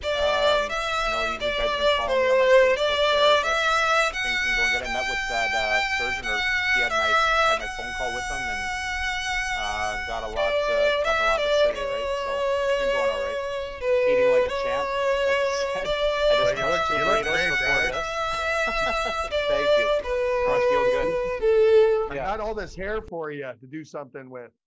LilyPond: \new Staff \with { instrumentName = "violin" } { \time 4/4 \tempo 4 = 87 d''4 e''4 d''4 c''4 | d''4 e''4 fis''4 g''4~ | g''4 fis''4 e''4 fis''4~ | fis''2. d''4 |
e''8 d''8 cis''2. | b'4 cis''2 d''4 | e''4 fis''4 e''2 | d''4 b'2 a'4 | }